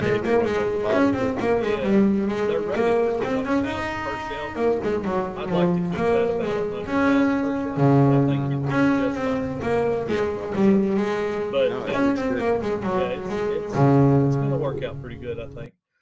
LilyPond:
\new Staff \with { instrumentName = "double bass" } { \time 4/4 \tempo 4 = 131 gis8 ais8 gis4 cis'8 c'8 ais8 gis8 | g4 gis4 ais4 c'8 cis'8 | dis'2 ais8 gis8 fis4 | f4 ais4 gis4 cis'4~ |
cis'4 cis2 cis'4 | c'4 ais4 gis4 g4 | gis2 cis'8 c'8 ais8 gis8 | fis4 gis4 cis2 | }